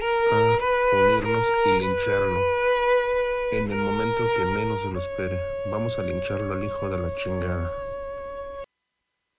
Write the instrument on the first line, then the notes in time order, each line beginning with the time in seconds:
violin
0.00 A#4
0.59 B4
1.24 A#4
1.81 B4
3.70 A#4
4.94 C#5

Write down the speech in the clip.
a unirnos y lincharlo. En el momento que menos se lo espere, vamos a lincharlo al hijo de la chingada.